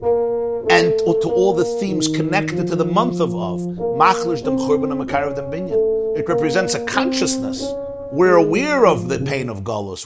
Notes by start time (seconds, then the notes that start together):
0.01 A#3
0.64 A3
1.28 A#3
1.87 D#3
2.50 F3
3.79 A#3
4.43 C4
5.09 C#4
5.69 A3
6.28 A#3
6.94 C4
7.59 C#4
8.24 G#3
8.52 F#3
8.84 F3
9.19 C#3